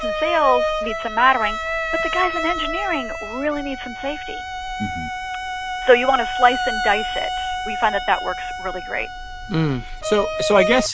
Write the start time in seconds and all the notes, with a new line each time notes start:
0.00 D#5
0.87 E5
3.51 F#5
10.02 D#5